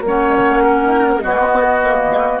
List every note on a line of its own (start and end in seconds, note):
0.00 1.20 A#3
0.00 1.19 F#5
0.07 1.21 C#4
0.07 0.63 C#5
0.63 1.22 A#4
1.19 1.81 B3
1.19 2.40 B3
1.19 2.40 F#4
1.19 2.39 D#5
1.82 2.40 A#3